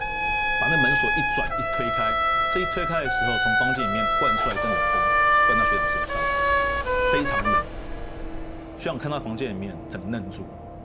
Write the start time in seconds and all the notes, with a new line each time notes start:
0.00 G#5
1.50 E5
3.04 F#5
3.78 E5
4.55 D5
6.08 C#5
6.85 B4
7.23 C#5
7.43 D5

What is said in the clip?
把那门锁一转一推开，这一推开的时候，从房间里面灌出来一阵冷风，灌到学长身上，非常冷。学长看到房间里面，整个愣住。